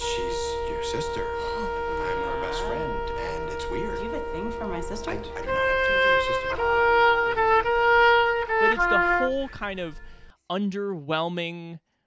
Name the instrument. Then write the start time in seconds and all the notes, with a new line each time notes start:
oboe
0.00 A#4
5.46 C5
6.58 A#4
7.35 A4
7.64 A#4
8.48 A4
8.76 F4